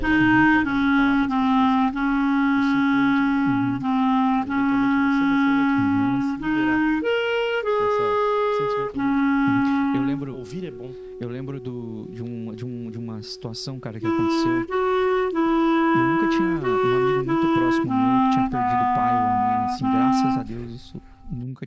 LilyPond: \new Staff \with { instrumentName = "clarinet" } { \time 4/4 \tempo 4 = 94 dis'4 cis'4 c'4 cis'4~ | cis'2 c'4 cis'4~ | cis'2 dis'4 ais'4 | gis'2 cis'2 |
fis'1~ | fis'2 e'4 fis'4 | e'2 fis'4 e'4 | c'4 b2 c'4 | }